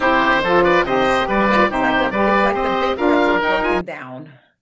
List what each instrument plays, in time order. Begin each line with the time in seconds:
0.00 bassoon C4, saxophone E4, oboe G4 C5
0.43 bassoon F3, saxophone F4, oboe A4
0.63 oboe B4 D5
0.85 bassoon C3, saxophone G4, oboe C5 D#5
1.27 bassoon G3, oboe B4 D5
1.51 saxophone F4
1.69 bassoon C3, saxophone D#4, oboe G4 C5
2.10 bassoon G3, saxophone G4, oboe B4 D5
2.53 bassoon C4, oboe C5 D#5
2.96 bassoon D4, saxophone F4, oboe A#4 F5
3.41 saxophone D#4, bassoon D#4, oboe G5
3.61 saxophone F4, oboe G#5